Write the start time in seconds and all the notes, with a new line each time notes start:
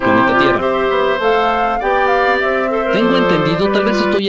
0.00 C3 E4 G4 C5
0.29 F4 D5
0.57 C4 G4 C5 E5
0.90 B3
1.19 A3 A4 F5
1.79 B3 G4 D5 G5
2.07 F5
2.40 C4 E5
2.69 A4 C5
2.84 A#4
2.98 F3 A4 D5
3.59 G3 G4 B4
3.89 F4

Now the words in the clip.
planeta Tierra. Tengo entendido, tal vez estoy